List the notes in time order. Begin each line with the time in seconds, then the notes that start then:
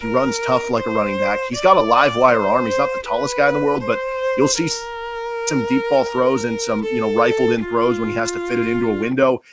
0.00 A#4
0.75 C5
1.52 D5
2.27 C5
3.04 B4
3.79 C5
4.54 A#4
6.81 A4
7.60 F4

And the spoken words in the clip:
He runs tough like a running back. He's got a live wire arm. He's not the tallest guy in the world, but you'll see some deep ball throws and some, you know, rifled in throws when he has to fit it into a window.